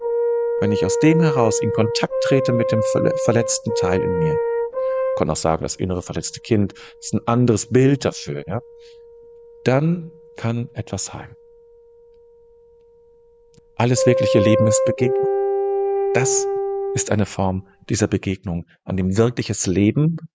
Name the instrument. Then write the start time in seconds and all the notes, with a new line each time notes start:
horn
0.00 A#4
2.09 C5
3.66 A#4
4.73 C5
5.24 A#4
13.94 C5
14.98 G4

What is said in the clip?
wenn ich aus dem heraus in Kontakt trete mit dem verletzten Teil in mir, kann auch sagen, das innere verletzte Kind ist ein anderes Bild dafür, ja, dann kann etwas heilen. Alles wirkliche Leben ist Begegnung. Das ist eine Form dieser Begegnung, an dem wirkliches Leben